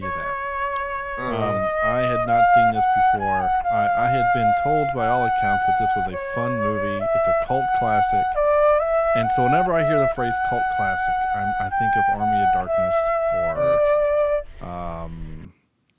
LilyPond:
\new Staff \with { instrumentName = "flute" } { \time 4/4 \tempo 4 = 133 cis''2. dis''4~ | dis''4 f''4 fis''4 gis''8 fis''8 | f''2. fis''4~ | fis''4. cis''2 e''8~ |
e''8 fis''2 d''4 e''8~ | e''8 fis''4 e''4 fis''4.~ | fis''2 g''4 fis''4 | e''2 d''2 | }